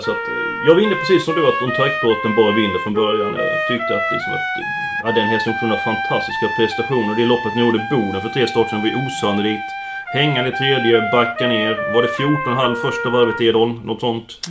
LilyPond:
\new Staff \with { instrumentName = "trumpet" } { \time 4/4 \tempo 4 = 143 ais'2 c''4 cis''4 | dis''4 c''2 gis'4 | dis''4 e''4 fis''4 gis''4 | a''4 g''2 a''4 |
g''8 a''2 g''4.~ | g''1 | f''4 g''4 f''4 dis''4 | d''4 c''4 ais'2 | }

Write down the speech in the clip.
Så att, eh, jag var inne precis som du att Ontaktbrotten bara vinner från början. Jag tyckte att, liksom att ja, den hästen gjorde fantastiska prestationer. Det loppet nu gjorde Boden för tre starter sedan var ju osannolikt. Hängande tredje, backa ner. Var det 14,5 första varvet Edon? Något sånt?